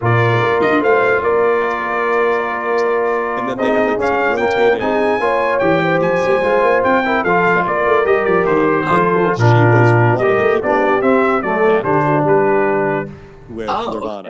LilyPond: <<
  \new Staff \with { instrumentName = "trumpet" } { \time 4/4 \tempo 4 = 147 d''4. dis''8 f''4 d''4~ | d''1~ | d''8. dis''4 f''4 g''4 gis''16~ | gis''4.~ gis''16 g''4 gis''4~ gis''16~ |
gis''8. g''4 f''4 d''4 dis''16~ | dis''16 d''8 c''2~ c''16 ais'4~ | ais'4 dis''4 d''4 e''4 | d''4 c''4 b'2 | }
  \new Staff \with { instrumentName = "horn" } { \time 4/4 ais'2 c''4 ais'4~ | ais'1~ | ais'8. gis'2 ais'4 gis'16~ | gis'8. cis''4. c''4.~ c''16~ |
c''4~ c''16 ais'8 a'4 ais'4~ ais'16~ | ais'4.~ ais'16 a'4~ a'16 f'4~ | f'4 ais'4 g'2 | a'4 g'8 fis'8 g'2 | }
  \new Staff \with { instrumentName = "trombone" } { \time 4/4 f'1~ | f'1~ | f'8. dis'4 cis'4 ais4 dis'16~ | dis'8. f'4 g'2 f'16~ |
f'4~ f'16 e'8 f'2 g'16~ | g'4.~ g'16 f'4~ f'16 d'4~ | d'4 g'4 d'4 c'4 | a4 d'2. | }
  \new Staff \with { instrumentName = "tuba" } { \time 4/4 ais,4 ais4 a4 ais4~ | ais1~ | ais8. c'4 cis'2 c'16~ | c'8. ais4 e4 f8 g8 gis16~ |
gis16 ais8 c'4 f4 ais8 a8 g16~ | g16 f8 dis4 f4~ f16 ais,4~ | ais,4 g8 a8 b4 c'4 | fis4 d4 g2 | }
>>